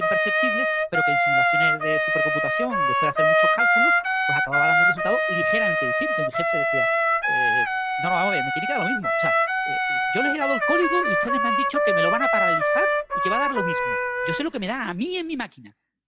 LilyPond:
\new Staff \with { instrumentName = "trumpet" } { \time 4/4 \tempo 4 = 133 dis''2 f''2 | dis''2 cis''4 dis''4 | f''4 fis''4 f''4 dis''4~ | dis''2 e''2 |
gis''4 fis''2. | e''4 fis''2 e''8 d''8 | cis''8 d''8 cis''4 d''4 e''4 | d''4 cis''4 b'2 | }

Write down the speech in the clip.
imperceptibles, pero que en simulaciones de supercomputación, después de hacer muchos cálculos, pues acababa dando un resultado ligeramente distinto. Y mi jefe decía, eh, no, no, vamos a ver, me tiene que dar lo mismo. O sea, eh, yo les he dado el código y ustedes me han dicho que me lo van a paralizar y que va a dar lo mismo. Yo sé lo que me da a mí en mi máquina.